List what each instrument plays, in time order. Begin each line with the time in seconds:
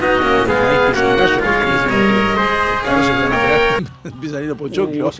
0.00 double bass B3, cello D#4, trumpet F#4, oboe D#5
0.22 double bass A#3, cello C#4
0.46 double bass G#3, cello B3, trumpet G#4, oboe F5
0.93 double bass A#3, cello C#4, trumpet F#4, oboe F#5
1.19 cello D#4
1.39 double bass G#3, cello F4, trumpet C#5, oboe F5
1.64 cello C#4
1.89 double bass G3, cello A#4, oboe D#5
2.36 double bass G#3, cello G#4, trumpet C5
2.83 double bass C#4, trumpet C#5, oboe F5
3.30 double bass A#3, cello A#4, oboe G5